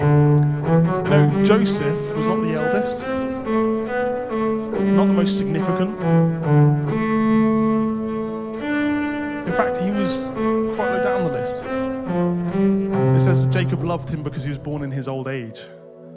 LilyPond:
\new Staff \with { instrumentName = "double bass" } { \time 4/4 \tempo 4 = 139 d4. e8 fis8 d8 g4 | gis4 a4 b4 c'4 | a4 b4 a4 g4~ | g4 fis4 e4 d4 |
a1 | d'2 b4 c'4 | a4 b2 c'4 | f4 g4 c2 | }